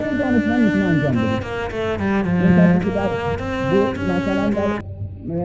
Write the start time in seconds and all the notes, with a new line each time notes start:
0.00 D4
1.14 C4
1.42 A#3
1.70 A3
1.99 G3
2.24 F3
2.83 A#3
3.38 C4
3.95 C#4
4.52 G#3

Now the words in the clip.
یک دانشمند می‌تونه انجام بده. اون کسی که در مثلا در